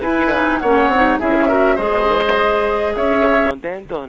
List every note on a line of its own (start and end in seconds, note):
0.00 0.59 E4
0.00 0.31 E4
0.00 0.59 B4
0.00 0.59 G#5
0.32 0.61 D#4
0.59 0.87 A#3
0.59 0.93 C#4
0.59 1.19 C#5
0.59 1.17 F#5
0.87 1.16 C4
0.93 1.20 D#4
1.19 1.78 C#4
1.19 1.49 E4
1.19 1.48 G#4
1.19 1.77 E5
1.48 1.77 F#4
1.48 1.75 A#4
1.75 2.95 G#3
1.75 3.51 G#4
1.75 2.93 C5
1.75 2.95 D#5
2.95 3.51 C#4
2.95 3.51 C#5
2.95 3.51 E5